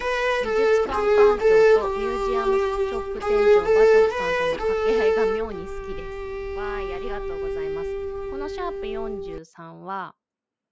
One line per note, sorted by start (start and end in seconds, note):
0.00 0.44 B4
0.44 0.90 A4
0.92 1.38 G#4
1.40 1.80 A4
1.80 3.18 G4
3.21 3.65 G#4
3.65 4.10 A4
4.10 4.56 B4
4.58 5.50 A4
5.50 9.38 G4